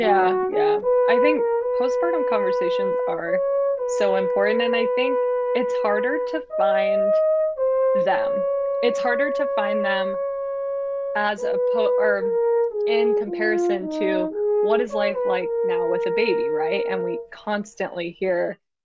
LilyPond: \new Staff \with { instrumentName = "horn" } { \time 4/4 \tempo 4 = 111 fis'4 gis'8 b'4 ais'8 b'4~ | b'2 cis''4 b'4~ | b'1 | dis''2 c''4 cis''4~ |
cis''1~ | cis''4 b'4. ais'4 gis'8~ | gis'8 f'4 dis'4 gis'4 cis''8 | b'8 ais'2.~ ais'8 | }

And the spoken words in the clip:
Yeah, yeah. I think postpartum conversations are so important. And I think it's harder to find them. It's harder to find them as a po or in comparison to what is life like now with a baby, right? And we constantly hear